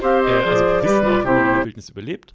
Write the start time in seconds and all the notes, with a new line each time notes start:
0.00 C4 G4 C5 F5
0.22 D#5
0.42 F3 G#4 D5
0.83 G3 G4 B4
1.03 F4
1.23 C3 E4 G4 C5